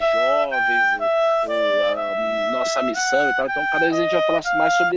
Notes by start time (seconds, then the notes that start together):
0.00 E5
0.50 G5
0.99 E5
1.47 D5
1.95 E5
2.94 F#5
3.46 G5
3.91 D#5
4.44 F5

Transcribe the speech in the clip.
jovens, o, a nossa missão e tal. Então, cada vez a gente vai falar mais sobre